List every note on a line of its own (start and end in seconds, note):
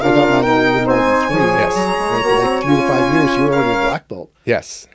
0.00 0.45 D4
0.00 0.43 F4
0.00 0.86 A#4
0.00 0.42 F5
0.42 1.31 D#4
0.42 0.85 D#4
0.42 0.85 G5
0.85 1.29 C4
0.85 1.29 C5
0.85 1.75 G#5
1.29 1.74 F3
1.29 2.19 G#4
1.29 3.92 C#5
1.74 1.96 F#3
1.74 2.61 A#5
1.98 2.20 G#3
2.20 2.41 A#3
2.20 2.63 F#4
2.41 2.63 C4
2.61 3.93 C#4
2.61 3.50 F4
2.61 3.49 G#5
3.51 3.93 A#4
3.51 3.93 F5